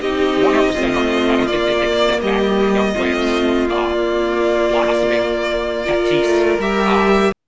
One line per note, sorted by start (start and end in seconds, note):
0.00 0.74 C4
0.00 0.75 D#4
0.00 0.73 G4
0.00 1.47 D#5
0.73 1.48 A3
0.73 1.48 C4
0.73 2.19 F4
1.47 2.21 A#3
1.47 2.95 A#3
1.47 2.20 D5
2.21 2.94 G3
2.21 2.93 G4
2.21 3.67 D#5
2.93 3.67 A3
2.93 3.68 C4
2.93 5.86 F4
3.67 6.21 A#3
3.67 5.85 A#3
3.67 6.60 D5
5.85 6.58 F4
5.85 7.32 A#4
6.21 6.58 A3
6.58 7.31 G3
6.58 7.32 G4
6.58 7.32 E5